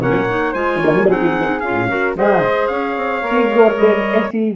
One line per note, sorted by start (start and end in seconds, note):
0.00 0.53 A#3
0.00 0.27 C#4
0.00 0.51 C#5
0.00 0.53 F#5
0.28 0.54 D#4
0.51 0.80 G#3
0.51 1.07 F4
0.51 0.77 C5
0.51 1.07 G#5
0.77 1.08 A#3
0.77 1.04 C#5
1.05 1.61 C4
1.05 1.61 D#4
1.05 1.86 G#4
1.05 1.59 F#5
1.59 2.14 C#4
1.59 1.88 F4
1.59 2.14 F5
1.88 2.15 F#4
1.88 2.16 A#4
2.14 2.68 G#3
2.14 3.22 G#4
2.14 2.71 C5
2.14 2.67 D#5
2.67 2.96 C#4
2.67 4.31 C#5
2.67 3.75 F5
2.96 3.21 C4
3.21 3.48 A#3
3.21 4.30 A#4
3.48 3.75 G#3
3.76 4.31 G3
3.76 4.30 D#5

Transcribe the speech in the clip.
horden sebelahnya baru pintu. Hmm. Nah, si gorden eh si